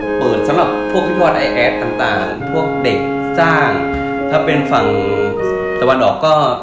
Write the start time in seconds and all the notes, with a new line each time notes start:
0.00 G#3 D#4 C5 G#5
2.39 C#3 C#4 G#4 F5
4.17 C#4
4.48 C4
4.76 A#3 A#4
5.07 G#3
5.36 F#3 F#4 D#5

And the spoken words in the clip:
เปิดสำหรับพวกยอดไอแอดต่างๆ พวกเด็กสร้างถ้าเป็นฝั่งตะวันออกก็